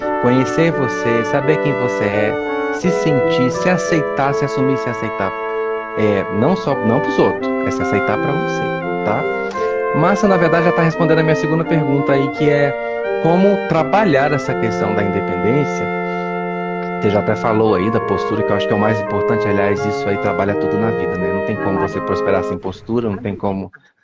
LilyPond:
<<
  \new Staff \with { instrumentName = "trumpet" } { \time 4/4 \tempo 4 = 85 a'4 d''4 e''4 fis''4 | e''4 d''4 cis''2~ | cis''4. d''4 e''8 f''8 g''8~ | g''8 f''4 c''4 d''4 dis''8~ |
dis''8 f''2 g''4 e''8~ | e''8 f''2.~ f''8~ | f''4 cis''4 dis''4 c''4 | f''4 dis''2. | }
  \new Staff \with { instrumentName = "horn" } { \time 4/4 fis'4 a'4 b'4 a'4 | b'2 a'2~ | a'4. g'2~ g'8~ | g'8 a'8 ais'8 c''4 ais'4 a'8~ |
a'8 ais'4 d''2 c''8~ | c''1~ | c''4 ais'2 gis'4~ | gis'4 g'8 gis'8 ais'8 g'8 gis'4 | }
  \new Staff \with { instrumentName = "trombone" } { \time 4/4 d'2.~ d'8 cis'8 | b4 e'2.~ | e'4. d'4 c'4.~ | c'4. f'2 dis'8~ |
dis'8 d'8 f'8 ais'2 g'8~ | g'8 a'2.~ a'8~ | a'4 f'4 dis'2 | cis'8 c'8 ais4 dis'8 cis'8 c'4 | }
  \new Staff \with { instrumentName = "tuba" } { \time 4/4 d'4 fis4 g4 d'4 | gis8 e8 fis8 gis8 a2~ | a4. b4 c'4 e8~ | e8 f8 g8 a4 ais4 c'8~ |
c'8 d'4 ais4 g4 c'8~ | c'8 f2.~ f8~ | f4 ais8 gis8 g4 gis4 | cis4 dis8 f8 g8 dis8 gis4 | }
>>